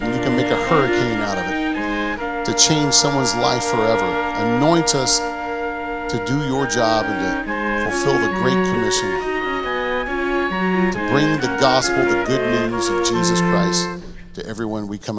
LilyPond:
<<
  \new Staff \with { instrumentName = "trumpet" } { \time 4/4 \tempo 4 = 137 f''2. g''4 | gis''4 f''2.~ | f''1~ | f''2. g''4~ |
g''4 gis''2 ais''4~ | ais''2 gis''2 | ais''4 gis''4 fis''4 f''4 | dis''4 cis''4 c''2 | }
  \new Staff \with { instrumentName = "oboe" } { \time 4/4 ais'1 | c''4 ais'2.~ | ais'1~ | ais'1~ |
ais'4 c''4 cis''2~ | cis''4 dis''2 cis''4~ | cis''4 c''4 ais'4 gis'8 ais'8 | c''4 ais'4 a'2 | }
  \new Staff \with { instrumentName = "viola" } { \time 4/4 d'4. dis'8 f'8 d'8 dis'4~ | dis'4 d'2.~ | d'1~ | d'2. dis'4~ |
dis'2 f'4 fis'4~ | fis'2. f'4 | fis'8 f'8 dis'4 cis'8 dis'8 f'4 | fis'8 f'2.~ f'8 | }
  \new Staff \with { instrumentName = "cello" } { \time 4/4 ais,4 ais8 c'8 d'8 ais8 dis'4 | gis4 ais2.~ | ais1~ | ais2. dis'4 |
cis'4 gis4 cis'4 fis4 | fis'8 f'8 dis'8 cis'8 b4 cis'4 | fis4 gis4 ais8 c'8 cis'4 | a4 ais4 f2 | }
>>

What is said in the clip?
and you can make a hurricane out of it to change someone's life forever. Anoint us to do your job and to fulfill the Great Commission to bring the gospel, the good news of Jesus Christ to everyone we come